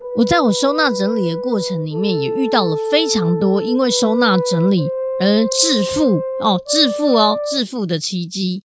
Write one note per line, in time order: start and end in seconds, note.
0.00 1.90 B4
1.90 3.80 A4
3.80 4.75 B4
4.76 6.65 C5
6.65 7.60 D5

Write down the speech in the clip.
我在我收纳整理的过程里面，也遇到了非常多因为收纳整理而致富哦，致富哦，致富的奇迹。